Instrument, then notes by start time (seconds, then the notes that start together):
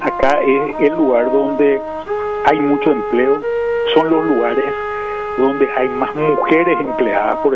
trombone
0.00 F4
0.72 D#4
2.06 G#4
3.42 A#4
4.11 G#4
6.16 F4
6.86 D#4